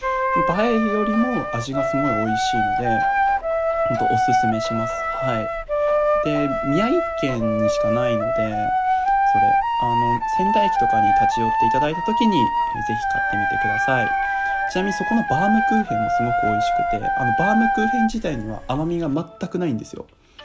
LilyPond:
\new Staff \with { instrumentName = "flute" } { \time 4/4 \tempo 4 = 106 c''4 d''2 e''4 | fis''4 g''4 e''4 fis''4 | e''2 d''4 e''4~ | e''4 d''4. e''8 fis''4 |
g''4 ais''4 a''4 g''4 | a''4 ais''4. gis''8 g''4~ | g''2 gis''4 g''4 | f''2 g''2 | }